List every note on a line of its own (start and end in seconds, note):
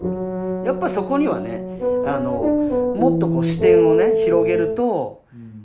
0.02 1.80 F#3
1.80 2.09 B3
2.09 2.39 C#4
2.42 2.70 D4
2.70 2.98 B3
2.98 3.58 E3
3.59 4.79 A3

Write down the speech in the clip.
やっぱそこにはね、あの、もっとこう視点をね、広げると、うん。